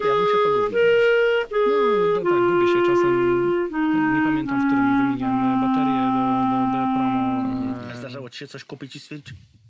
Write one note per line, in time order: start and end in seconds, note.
0.00 0.71 G#4
0.72 1.46 A#4
1.50 2.22 G#4
2.22 3.69 F4
3.69 4.43 D#4
4.43 5.17 C#4
5.17 7.76 C4